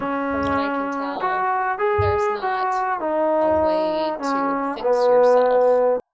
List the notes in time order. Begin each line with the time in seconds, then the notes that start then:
0.00 C#4
1.21 F#4
1.78 G#4
2.41 F#4
3.00 D#4
4.18 C#4
4.82 B3